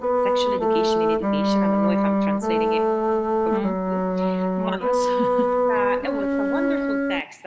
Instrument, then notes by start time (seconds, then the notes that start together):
bassoon
0.00 B3
0.59 A3
1.21 G3
2.41 A3
3.62 F#3
4.79 B3
6.01 C#4